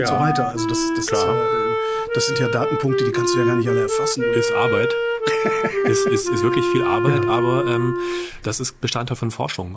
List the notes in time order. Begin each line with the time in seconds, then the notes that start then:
0.00 B3
0.54 E4
1.07 A4
2.07 A#4
2.58 A4
2.87 G4
3.12 F4
3.63 G4
3.87 A4
4.18 A#4
5.19 A4
5.72 G4
6.23 F4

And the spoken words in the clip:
Ja. so weiter. Also das, das, Klar. Ist ja, äh, das sind ja Datenpunkte, die kannst du ja gar nicht alle erfassen. Ist Arbeit. ist, ist, ist wirklich viel Arbeit, aber ähm, das ist Bestandteil von Forschung.